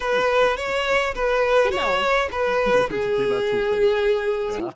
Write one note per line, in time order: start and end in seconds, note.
0.00 0.56 B4
0.56 1.14 C#5
1.14 1.71 B4
1.71 2.28 C#5
2.31 2.89 B4
2.90 4.60 G#4